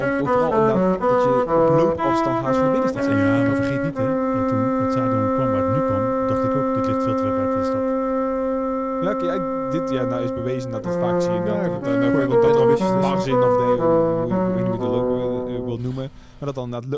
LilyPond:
\new Staff \with { instrumentName = "bassoon" } { \time 4/4 \tempo 4 = 122 cis'8 b8 a8 fis8 b4 e4 | e'4 c'4 cis'2 | c'1~ | c'1~ |
c'1~ | c'2 f2 | cis'4 ais4 fis4 b4 | e4 fis4 b,2 | }